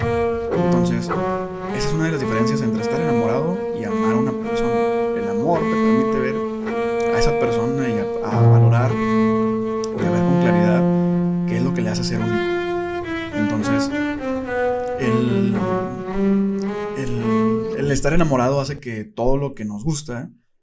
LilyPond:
\new Staff \with { instrumentName = "double bass" } { \time 4/4 \tempo 4 = 108 ais4 f4 fis4 gis4 | a4 ais2 a4 | ais2 a2 | ais2. ais,4 |
a2 f2~ | f2 f'4. e'8 | d'8 cis'8 d'8 c'8 b4 a8 g8 | fis4 g4 gis4 a4 | }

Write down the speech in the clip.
Entonces, esa es una de las diferencias entre estar enamorado y amar a una persona. El amor te permite ver a esa persona y a, valorar y a ver con claridad qué es lo que le hace ser único. Entonces, el, el, el, estar enamorado hace que todo lo que nos gusta